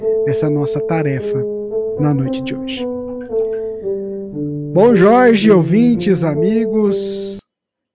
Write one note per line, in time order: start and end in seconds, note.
0.00 1.18 A3
1.18 1.70 G#3
1.70 1.97 A3
1.97 2.23 B3
2.24 2.77 C4
2.77 3.29 B3
3.29 3.82 A3
3.82 4.33 G3
4.33 4.85 D3
4.89 5.40 G3
5.40 5.93 E3
5.95 6.33 F3
6.33 6.85 A3
6.85 7.38 G3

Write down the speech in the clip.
essa nossa tarefa na noite de hoje. Bom, Jorge, ouvintes, amigos,